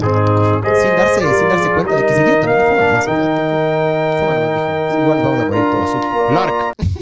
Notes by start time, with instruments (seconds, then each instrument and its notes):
0.00 tuba G#2, trombone C4, horn D#4, trumpet G#4
0.62 tuba G#3, trombone G#4, horn C5, trumpet D#5
1.20 trombone F4, horn A#4, trumpet D5
1.26 tuba G3
1.52 tuba F3, horn G#4
1.83 tuba G3, trombone D#4, horn A#4, trumpet D#5
2.14 tuba D#3
2.42 tuba A#3, trumpet F5
2.78 trombone D4
3.06 tuba D#3, trombone D#4, trumpet G5
4.89 tuba D#4
5.51 tuba D4, trombone F4, trumpet A#5
6.12 tuba A#3, horn D5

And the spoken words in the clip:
Ya tocó fumar. Sin darse, sin darse cuenta de que es idiota, me que fuma nomás. Ya tocó. Fuma nomás, mijo. Sí, igual nos vamos a morir todos. Bazuco. Lark.